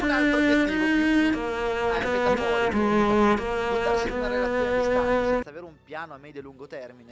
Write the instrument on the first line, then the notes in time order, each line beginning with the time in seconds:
cello
0.00 D4
0.68 D#4
1.33 A#3
2.03 B3
2.37 A#3
2.72 G#3
3.38 A#3
4.09 B3